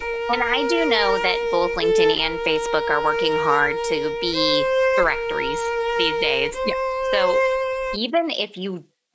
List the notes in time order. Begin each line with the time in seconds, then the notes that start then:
0.00 A#4
1.80 A4
2.17 A#4
4.33 C5
5.07 A#4
6.53 C5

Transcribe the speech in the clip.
And I do know that both LinkedIn and Facebook are working hard to be directories these days. Yeah. So even if you